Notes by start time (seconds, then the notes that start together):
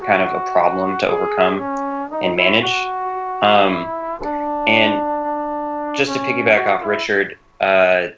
0.00 F#4
1.08 G#4
1.58 C#4
2.10 D#4
2.36 E4
2.61 F#4
3.68 E4
4.23 D4
6.05 C#4
6.56 F#4
6.82 E4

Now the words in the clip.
kind of a problem to overcome and manage. Um, and just to piggyback off Richard, uh,